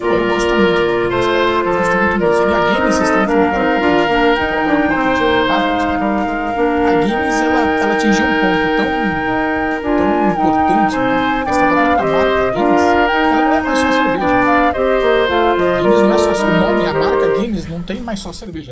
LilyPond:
<<
  \new Staff \with { instrumentName = "flute" } { \time 4/4 \tempo 4 = 110 d''2 c''2 | d''4 dis''4 f''2 | g''2 f''2~ | f''4 g''2.~ |
g''2 gis''4 g''4 | gis''4 g''8 f''8 dis''4 f''4 | g''4 gis''4 g''8 f''8 dis''4 | f''8 dis''8 d''4 dis''4 c''4 | }
  \new Staff \with { instrumentName = "oboe" } { \time 4/4 ais'2 c''4 a'4 | ais'4. a'8 ais'2~ | ais'4 c''2 ais'4~ | ais'1~ |
ais'1 | c''4 d''4 c''4 ais'4~ | ais'4 c''4 d''4 c''4~ | c''4 ais'2. | }
  \new Staff \with { instrumentName = "clarinet" } { \time 4/4 f'1~ | f'4 dis'4 d'8 dis'8 f'8 d'8 | dis'1 | d'4 dis'2.~ |
dis'2 f'4 dis'4~ | dis'4 d'4 g'4 f'4 | dis'2 d'4 g'4 | f'2 dis'8 f'8 g'4 | }
  \new Staff \with { instrumentName = "bassoon" } { \time 4/4 ais,4 ais4 a4 f4 | ais4 c'4 ais8 c'8 d'8 ais8 | dis'8 d'8 c'8 ais8 gis4 g8 gis8 | ais4 dis2.~ |
dis4 dis'4 d'4 dis'4 | c'4 b4 c'4 d'4 | dis'4 c'4 b4 c'8 ais8 | a8 f8 ais8 a8 g4 dis4 | }
>>